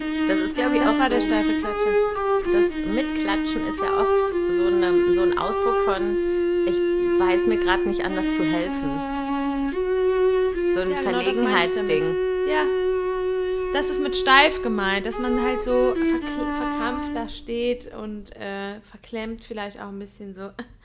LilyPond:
\new Staff \with { instrumentName = "viola" } { \time 4/4 \tempo 4 = 111 dis'4 d'4 dis'4 gis'4 | g'8 f'8 dis'2 g'4 | f'2 g'4 f'4~ | f'2. dis'4 |
cis'2 fis'4. f'8 | fis'1~ | fis'1 | gis'4 fis'8 e'8 d'2 | }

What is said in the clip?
Das ist, glaube ich, das auch war so, der steife Klatsche. das Mitklatschen ist ja oft so, eine, so ein Ausdruck von, ich weiß mir gerade nicht anders zu helfen. So ein Ja, genau, das ich. Verlegenheitsding. Ja. Das ist mit steif gemeint, dass man halt so verkrampft da steht und äh, verklemmt vielleicht auch ein bisschen so.